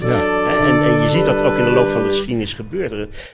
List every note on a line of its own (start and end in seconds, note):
0.00 0.56 F#3
0.00 2.23 D4
0.00 1.68 A4
0.00 1.12 D5
0.59 1.12 D3
1.12 2.23 G3
1.12 2.23 B4
1.70 2.26 G4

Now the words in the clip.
Ja. En, en je ziet dat ook in de loop van de geschiedenis gebeuren.